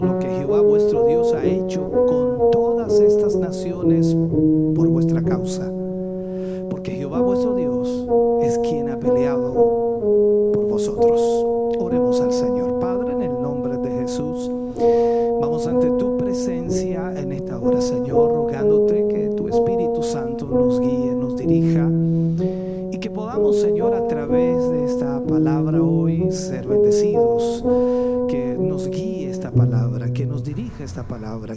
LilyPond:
\new Staff \with { instrumentName = "tuba" } { \time 4/4 \tempo 4 = 63 fis8 gis8 ais8 fis8 b8 ais8 gis8 fis8 | e8 dis8 e8 fis2 b8~ | b8 ais4 b8 ais8 gis4 ais8~ | ais8 b2. ais8~ |
ais8 b4 fis4 b8 ais8 gis8~ | gis8 ais4 b4 e4 fis8~ | fis8 gis8 ais8 b4 dis8 e8 fis8 | gis8 ais8 b4 fis4 b,4 | }